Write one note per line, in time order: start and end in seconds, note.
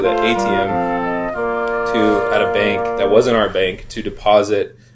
0.00 0.34 A3
0.00 0.66 F4
0.00 0.33 C5
0.00 1.00 F5
0.33 0.67 G3
0.33 0.66 A#4
0.66 1.33 F3
0.66 1.33 C4
0.66 1.32 A4
1.02 1.35 D#5
1.32 3.32 A#3
1.32 3.30 F4
1.32 3.33 D5